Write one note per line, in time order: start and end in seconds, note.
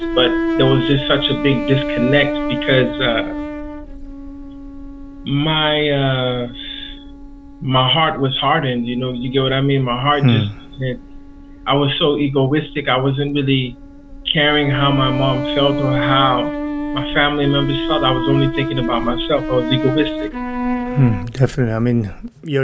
0.00 0.95 E4
0.95 3.83 D4
3.83 14.48 C#4
14.49 17.40 D4
17.40 19.34 E4
19.34 20.30 D#4
20.31 21.28 B3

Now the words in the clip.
But there was just such a big disconnect because uh, my uh, my heart was hardened. You know, you get what I mean. My heart hmm. just I was so egoistic. I wasn't really caring how my mom felt or how my family members felt. I was only thinking about myself. I was egoistic. Hmm, definitely. I mean, you're